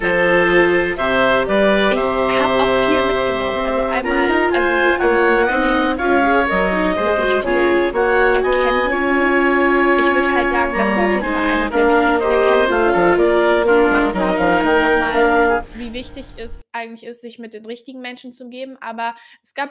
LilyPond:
<<
  \new Staff \with { instrumentName = "clarinet" } { \time 4/4 \tempo 4 = 123 c''2 e''4 d''4 | e''1~ | e''16 ais''4 gis''4 fis''4.~ fis''16~ | fis''16 f''4 dis''2 cis''8.~ |
cis''16 fis''4 gis''2~ gis''8.~ | gis''2 ais''4 gis''4 | f''4 dis''4 f''4 d''4 | ais'4 dis''8 f''8 g''4 f''4 | }
  \new Staff \with { instrumentName = "oboe" } { \time 4/4 a'2 c''4 b'4 | c''1~ | c''16 ais'4 c''4 cis''4 dis''8.~ | dis''16 cis''2 c''4 gis'8.~ |
gis'16 cis''4 dis''4 cis''4.~ cis''16~ | cis''2. c''4 | ais'4 c''4. a'8 ais'4 | f'4 ais'2~ ais'8. gis'16 | }
  \new Staff \with { instrumentName = "viola" } { \time 4/4 f'2 g'2~ | g'1~ | g'16 f'2. dis'8.~ | dis'16 f'8 gis'8 ais'8 dis'8 gis'8 fis'8 f'8.~ |
f'16 fis'2 f'4.~ f'16~ | f'2 ais8 f'8 dis'4 | d'4 g'4 f'2 | d'4 dis'2 d'4 | }
  \new Staff \with { instrumentName = "bassoon" } { \time 4/4 f2 c4 g4 | c2.~ c16 c'8.~ | c'16 cis'8 dis'8 f'4 ais4 c'8.~ | c'16 cis'4 fis4 gis4 cis8.~ |
cis16 ais4 b4 cis'4.~ cis'16~ | cis'2 g4 gis4 | ais2 a8 f8 ais4~ | ais8 gis8 fis8 f8 dis4 ais4 | }
>>